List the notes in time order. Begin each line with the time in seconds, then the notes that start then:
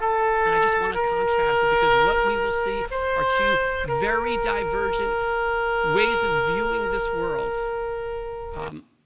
0.00 A4
0.94 A#4
2.90 C5
3.88 A#4